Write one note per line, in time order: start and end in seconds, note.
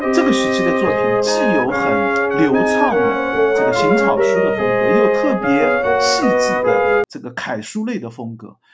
0.00 0.86 C4
0.00 0.83 G4
0.00 1.66 C5
0.00 1.24 D#5
0.83 1.67 G#3
0.83 1.25 G#4
1.25 1.67 D#4
1.25 1.66 G#5
1.67 2.50 C#4
1.67 2.51 C#4
1.67 2.92 G#4
1.67 2.30 F5
2.30 2.51 F#5
2.50 2.89 C4
2.50 2.92 D#4
2.50 2.91 G#5
2.89 3.31 A#3
2.89 3.55 C#4
2.89 3.13 A#4
2.89 3.71 F#5
3.14 3.35 C5
3.33 3.74 A3
3.33 4.58 C#5
3.57 3.75 D#4
3.71 4.15 G#3
3.71 3.96 F4
3.71 4.12 F5
3.97 4.16 C#4
4.15 4.56 G3
4.15 4.57 A#4
4.15 4.35 E5
4.35 5.38 D#5
4.57 5.40 G#3
4.57 5.81 G#4
4.57 5.41 C5
5.40 5.59 C#4
5.40 6.21 C#5
5.40 5.83 F5
5.59 5.80 B3
5.83 6.22 A#3
5.83 6.63 F#4
5.83 6.22 F#5
6.21 6.63 B3
6.21 7.04 B4
6.21 6.63 D#5
6.63 6.84 A#3
6.63 7.04 G#4
6.63 7.04 F5
6.84 7.04 G#3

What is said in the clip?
这个时期的作品既有很流畅的这个行草书的风格，也有特别细致的这个楷书类的风格。